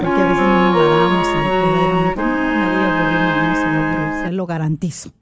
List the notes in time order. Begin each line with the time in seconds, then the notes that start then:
0.00 C#4 F4 C#5 G#5
0.36 C4
0.72 A#3 A#5
1.08 G#3
1.42 F#3 F#4
2.14 G#3 D#4 C5 G#5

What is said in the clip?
Porque a veces no nos la damos y verdaderamente no, me voy a aburrir. No, no se va a aburrir, se lo garantizo.